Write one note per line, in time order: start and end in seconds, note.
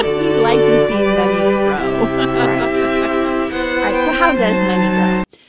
0.00 0.90 D3
0.00 0.92 F#4
0.00 0.87 A4
0.00 1.76 D5
0.90 1.77 G3
0.90 1.77 G4
0.90 1.77 B4
1.77 2.63 C3
1.77 4.38 E4
1.77 3.52 G4
1.77 3.51 E5
2.63 3.50 C4
3.51 4.13 B3
3.51 5.24 C5
3.51 3.92 F#5
3.92 4.36 G5
4.13 4.35 C4
4.36 5.24 F#3
4.36 5.24 D#4
4.36 5.23 A5